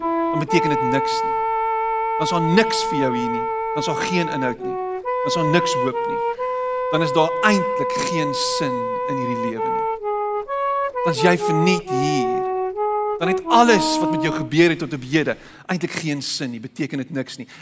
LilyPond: \new Staff \with { instrumentName = "saxophone" } { \time 4/4 \tempo 4 = 132 e'4 a'2.~ | a'1~ | a'2 fis'4 b'4~ | b'4 ais'4 b'2~ |
b'1~ | b'4 a'4 gis'4 cis''4 | b'8 a'8 gis'4 fis'2 | gis'4 fis'8 e'8 dis'2 | }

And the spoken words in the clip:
dan beteken dit niks nie. Dan is daar niks vir jou hier nie. Dan is daar geen inhoud nie. Dan is daar niks hoop nie. Dan is daar eintlik geen sin in hierdie lewe nie. Dan is jy verniet hier. Dan het alles wat met jou gebeur het tot op hede eintlik geen sin nie, beteken dit niks nie.